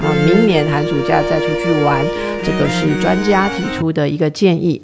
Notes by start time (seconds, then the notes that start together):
0.00 F3 F4 A4 F5
0.49 A#3 A#4 D5
2.14 G#3
2.41 F#3 D#4 D#5
2.65 F3 F5
2.87 F#3 F#5
3.14 G#3
3.39 A#3 C#4
3.61 C4 D#4